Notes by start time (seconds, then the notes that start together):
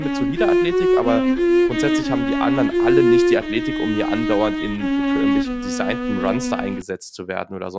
0.00 C#4
0.36 F4
0.68 F#4
1.02 C4
1.36 F4
1.70 D#4
2.03 C#4
2.71 F4
3.42 D#4
4.79 C#4
5.44 B3